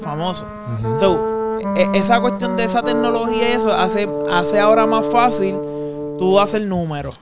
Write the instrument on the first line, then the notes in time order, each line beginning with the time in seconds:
bassoon
0.00 G#3
0.82 A3
1.61 G3
2.39 F#3
2.80 D3
3.23 A3
4.01 D3